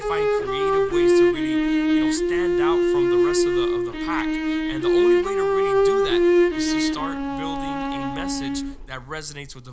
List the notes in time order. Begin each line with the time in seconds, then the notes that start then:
0.00 G#4
0.46 G4
0.91 F4
1.34 D#4
2.16 F4
3.93 D#4
4.81 F4
5.23 G4
6.09 F4
6.51 D#4
6.97 C#4